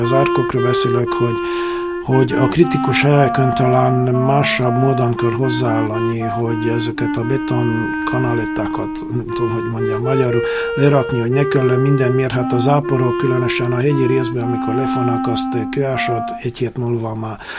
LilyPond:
\new Staff \with { instrumentName = "clarinet" } { \time 4/4 \tempo 4 = 117 f'4 g'4 f'2 | dis'8 d'8 c'4 ais2 | a4 ais4 f'8 dis'8 d'8 f'8 | ais8 dis'4 d'8 dis'2~ |
dis'2 f'4 g'8 a'8 | ais'2 g'2 | c'4 f'2 e'4 | c'2. ais4 | }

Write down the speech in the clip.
az árkokról beszélek, hogy hogy a kritikus helyeken talán másabb módon kell hozzáállani, hogy ezeket a beton kanalettákat, nem tudom, hogy mondjam magyarul, lerakni, hogy ne kell minden mérhet az áporok, különösen a hegyi részben, amikor lefonak azt kőásot, egy hét múlva már,